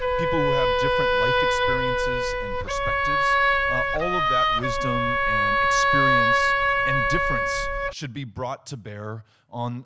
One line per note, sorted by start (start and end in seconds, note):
0.00 2.64 B4
2.67 3.99 C#5
3.99 4.62 D#5
4.62 7.92 C#5